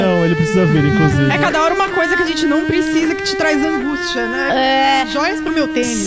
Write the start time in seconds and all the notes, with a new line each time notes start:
0.00 A4
0.76 G4
1.12 D4
1.51 G4
1.90 F4
2.27 D#4
3.05 G4
3.82 F4
4.54 D#4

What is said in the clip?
Não, ele precisa vir, inclusive. É cada hora uma coisa que a gente não precisa, que te traz angústia, né? É. Joias pro meu tênis.